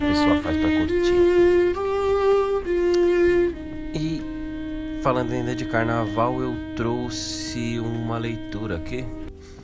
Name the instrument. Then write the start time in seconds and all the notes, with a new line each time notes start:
viola
0.00 D4
0.44 D#4
0.88 F4
1.74 G4
2.65 F4
3.53 D#4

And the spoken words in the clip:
pessoa faz para curtir? E falando ainda de carnaval, eu trouxe uma leitura aqui